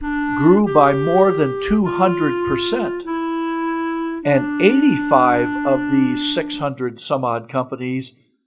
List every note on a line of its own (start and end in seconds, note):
0.01 0.61 D4
0.63 1.82 G4
1.82 3.03 F4
3.03 4.21 E4
4.21 6.64 D4